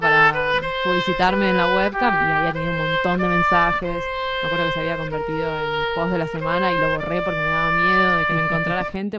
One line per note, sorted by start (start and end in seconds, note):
0.01 0.33 A4
0.33 0.61 B4
0.61 1.25 C5
1.28 1.92 B4
1.92 2.54 G4
2.54 3.18 C5
3.18 3.82 D5
3.83 5.11 C5
5.11 6.38 A#4
6.40 6.99 C5
6.99 8.90 D5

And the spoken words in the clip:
para publicitarme en la webcam y había tenido un montón de mensajes. Me acuerdo que se había convertido en post de la semana y lo borré porque me daba miedo de que me encontrara gente,